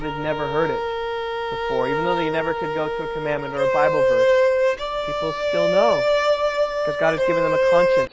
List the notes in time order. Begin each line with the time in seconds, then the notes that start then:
0.00 A#4
3.57 C5
4.78 D5
7.17 C5